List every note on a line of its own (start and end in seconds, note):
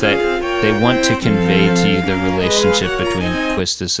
0.00 0.20 C#4
0.00 0.82 F4
0.00 0.40 G#4
0.00 0.41 F5
0.22 0.41 C4
0.40 0.81 A#3
0.40 0.80 C#5
0.40 1.21 G5
0.81 1.21 C4
0.81 1.19 E4
0.81 1.23 C5
1.19 2.01 F3
1.19 1.99 C4
1.19 2.03 A4
1.19 2.39 F5
2.03 2.41 A#3
2.03 2.41 C#4
2.03 2.43 A#4
2.39 2.81 G#3
2.39 2.81 G#4
2.39 2.82 B4
2.39 2.59 D#5
2.62 2.81 F5
2.81 3.22 A#3
2.81 3.01 F#4
2.81 3.20 C#5
2.81 3.01 F#5
3.01 3.19 F4
3.01 3.19 A#5
3.19 3.60 C4
3.19 3.59 D#4
3.19 3.60 D#5
3.19 3.59 G#5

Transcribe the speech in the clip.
that they want to convey to you the relationship between Quistis